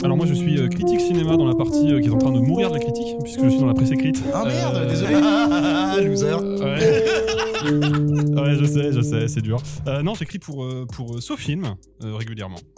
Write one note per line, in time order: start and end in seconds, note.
0.00 0.81 F3
0.81 1.23 F4
1.28 1.70 E4
1.70 2.12 D4
2.13 2.54 C4
2.54 3.36 A#3
3.36 4.21 C4
4.24 5.07 C#4
5.07 5.90 D4
5.90 6.75 G3
6.78 7.61 A3
7.61 9.30 D3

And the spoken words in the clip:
Alors moi je suis euh, critique cinéma dans la partie euh, qui est en train de mourir de la critique puisque je suis dans la presse écrite. Ah merde, Euh, désolé. Ah, loser. Ouais. Ouais, je sais, je sais, c'est dur. Euh, non, j'écris pour euh, pour euh, SoFilm euh, régulièrement